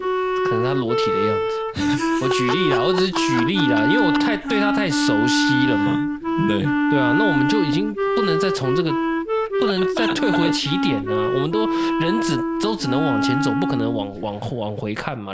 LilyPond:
\new Staff \with { instrumentName = "clarinet" } { \time 4/4 \tempo 4 = 136 fis'2 a'2 | d'8 e'8 fis'2 e'4 | d'2 cis'4 d'4~ | d'2 e'4 d'4~ |
d'2 g'4. fis'8 | e'4 a'8 g'8 fis'8 e'8 d'4 | cis'4 fis'4 e'2~ | e'4 cis'2. | }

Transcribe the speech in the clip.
可能他裸体的样子，我举例啦，我只是举例啦，因为我太对他太熟悉了嘛。对对啊，那我们就已经不能再从这个，不能再退回起点呢。我们都人只都只能往前走，不可能往往往回看嘛。